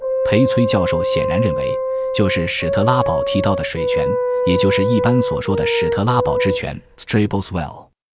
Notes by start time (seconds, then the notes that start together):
0.00 C5
2.58 C#5
3.73 B4
5.45 A#4
6.06 B4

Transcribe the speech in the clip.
裴崔教授显然认为，就是史特拉堡提到的水泉，也就是一般所说的史特拉堡之泉 （Strabos Well）。